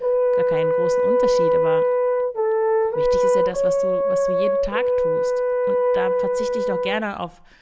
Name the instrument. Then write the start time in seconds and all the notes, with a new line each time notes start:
horn
0.00 B4
2.35 A4
2.92 B4
3.52 C#5
4.72 B4